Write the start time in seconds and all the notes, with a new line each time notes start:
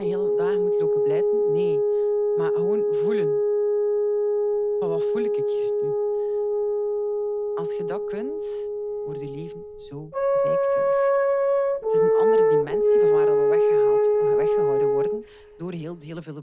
0.00 G#4
10.12 C#5
11.82 A4
12.69 G#4